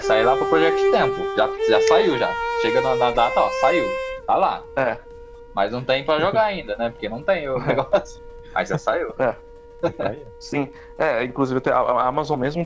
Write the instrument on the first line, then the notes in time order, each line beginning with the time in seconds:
violin
0.01 G4
1.58 A4
2.10 A#4
3.16 C5
4.19 A#4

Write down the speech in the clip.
sair lá pro Project Tempo. Já, já saiu já. Chega na, na data, ó, saiu. Tá lá. É. Mas não tem pra jogar ainda, né? Porque não tem o negócio. Mas já saiu. Sim. É, inclusive a Amazon mesmo